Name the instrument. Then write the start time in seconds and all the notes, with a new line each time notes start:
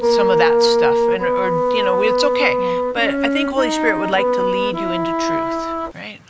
bassoon
0.00 A#3
1.18 B3
2.95 C#4
3.56 D#4
4.15 B3
4.72 E4